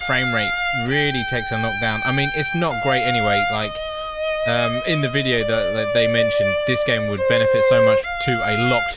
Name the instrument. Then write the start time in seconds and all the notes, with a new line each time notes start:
violin
0.00 F5
0.90 G5
2.70 F5
3.59 D#5
5.39 D5
7.17 C5
8.03 F5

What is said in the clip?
frame rate really takes a knockdown. I mean, it's not great anyway. Like um, in the video that, that they mentioned, this game would benefit so much to a locked